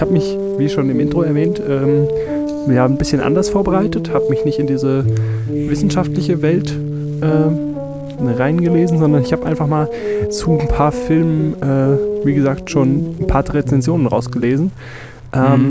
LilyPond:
\new Staff \with { instrumentName = "tuba" } { \time 4/4 \tempo 4 = 132 g2 d4 gis4 | a4 d'2 gis4 | e4 a2 a,4 | d1 |
d'4 cis'4 b4 ais4 | b4. ais8 gis4 ais4 | b4 fis4 gis4 fis4 | e4 fis4 b,2 | }